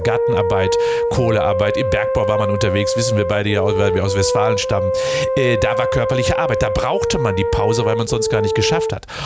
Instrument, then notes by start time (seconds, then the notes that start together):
horn
0.00 A#4
1.14 C5
3.46 A4
4.03 B4
4.60 C5
6.90 A#4
8.07 A4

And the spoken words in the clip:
Gartenarbeit, Kohlearbeit, im Bergbau war man unterwegs, wissen wir beide ja, weil wir aus Westfalen stammen. Äh, da war körperliche Arbeit, da brauchte man die Pause, weil man es sonst gar nicht geschafft hat.